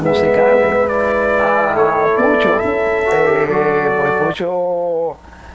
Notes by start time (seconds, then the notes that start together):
0.00 G#3 B3 B4 E5
0.88 E4 D5
1.73 A3 A4 C#5
2.16 B3 D5
2.59 C#4 E5
3.05 F#4
3.25 G4
3.48 F#3 F#4 D5